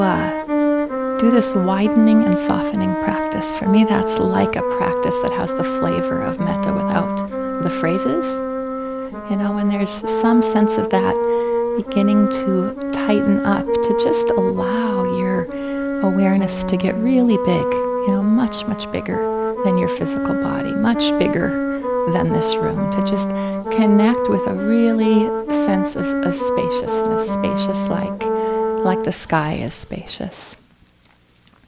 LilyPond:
\new Staff \with { instrumentName = "bassoon" } { \time 4/4 \tempo 4 = 66 dis'8 d'8 c'4 d'4 dis'4 | a4 b4 c'4 g4 | c'2 gis4 a4 | ais4 c'4 cis'4 ais4 |
b4 cis'4 fis4 b4 | gis4 a8 b8 cis'4 d'8 cis'8 | b8 a8 g4 a8 b8 cis'8 a8 | d'8 cis'8 b8 a8 g4 a4 | }